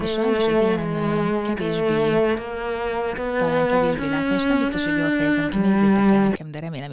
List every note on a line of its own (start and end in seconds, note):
0.00 0.78 A3
0.78 1.57 G#3
1.59 2.37 A3
2.37 3.16 A#3
3.16 3.95 B3
3.98 4.72 C#4
4.72 5.50 D4
5.52 6.31 G3